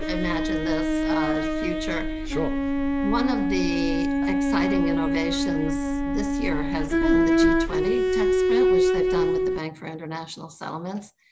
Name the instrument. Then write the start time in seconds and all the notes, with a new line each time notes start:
viola
0.00 D#4
2.28 C#4
6.90 E4
7.69 F#4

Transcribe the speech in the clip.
imagine this uh, future. Sure. one of the exciting innovations this year has been the G20 tech sprint, which they've done with the Bank for International Settlements